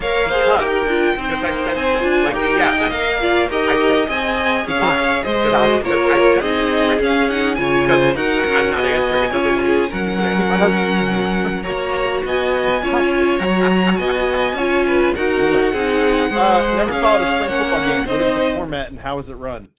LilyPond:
<<
  \new Staff \with { instrumentName = "violin" } { \time 4/4 \tempo 4 = 103 f''4 g''2 gis''4 | g''4 f''4 dis''4 gis''4 | f''4 dis''4 cis''4 dis''4 | f''8 fis''8 gis''4 fis''4 gis''4~ |
gis''4 fis''2. | ais''4 gis''2 ais''4 | gis''2 fis''2~ | fis''4 f''4 fis''4 dis''4 | }
  \new Staff \with { instrumentName = "violin" } { \time 4/4 cis''8 c''8 ais'4 c''2 | ais'8 dis''4 d''8 ais'4 dis''4 | cis''4 c''4 ais'4 gis'4~ | gis'4 cis''8 c''8 ais'4 dis''4 |
cis''8 gis'8 ais'2. | cis''4 dis''4 cis''2 | dis''4 cis''8 b'8 ais'4 gis'4 | c''4 cis''2 c''4 | }
  \new Staff \with { instrumentName = "viola" } { \time 4/4 ais'8 gis'8 g'8 f'8 dis'4. f'8 | g'8. gis'16 ais'8 f'8 g'4 gis'4~ | gis'4. fis'8 f'4 dis'4 | cis'8 dis'8 f'4 fis'2 |
f'4 cis'2. | fis'2 f'4 fis'4~ | fis'4 f'4 fis'4 dis'4 | gis'2 cis'4 dis'4 | }
  \new Staff \with { instrumentName = "cello" } { \time 4/4 ais4 dis'8 d'8 c'8 ais8 c'8 d'8 | dis'4 ais4 dis'4 c'4 | cis'4 gis4 ais4 c'4 | cis'4 cis4 dis'8 cis'8 b4 |
cis'4 fis2. | ais4 b4 cis'4 fis4 | b4 cis'4 dis'4 c'4 | gis4 cis'4 ais4 c'4 | }
>>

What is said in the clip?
because because I said so. Like I said yeah, so. that's I said so. Because Why? Because God said because so. I said so. Right. Because I- I'm not answering another one of your stupid ass Because- questions. because You'll learn. Uh, never followed a spring football game. What is the format and how is it run?